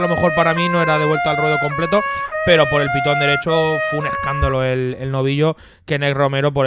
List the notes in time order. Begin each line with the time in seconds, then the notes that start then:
0.00 D#5
0.56 C5
1.13 F5
1.70 C#5
2.30 D#5
2.85 F5
3.47 D#5
3.99 C#5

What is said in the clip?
lo mejor para mí no era de vuelta al ruedo completo, pero por el pitón derecho fue un escándalo el, el novillo que Neg Romero por